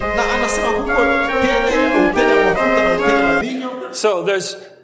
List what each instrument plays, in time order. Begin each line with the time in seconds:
0.00 bassoon G#3, viola G#4 C5, trumpet D#5
0.85 bassoon C#4, viola C#5, trumpet F5
1.27 bassoon C4, viola A#4, trumpet G5
1.49 bassoon A#3
1.67 bassoon C4, viola D#4 C5, trumpet G#5
1.91 bassoon D4, viola F4
2.12 bassoon D#4, viola G4 A#4, trumpet G5
2.55 bassoon C4, viola G#4 C5, trumpet D#5
2.98 bassoon C#4, viola C#5, trumpet F5
3.21 viola C5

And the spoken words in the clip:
na anasema kuko tele ya hoteli ya mafuta na hoteli ya vinyo So there's,